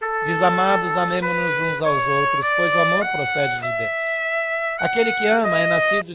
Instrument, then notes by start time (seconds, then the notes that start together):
trumpet
0.01 A4
1.21 B4
1.84 C#5
2.42 D5
3.01 F#5
3.62 E5
4.78 F#5
5.43 D#5